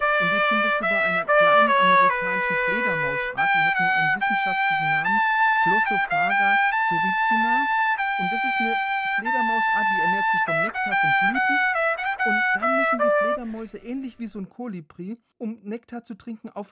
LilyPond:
\new Staff \with { instrumentName = "trumpet" } { \time 4/4 \tempo 4 = 143 d''2 e''4 d''4 | cis''4 b'2. | g''4 fis''4 g''2 | a''2 g''8 f''8 g''4 |
a''2. g''4~ | g''2 a''2~ | a''4 e''8 fis''8 g''4 fis''4 | e''8 fis''16 g''16 fis''4 e''4 d''4 | }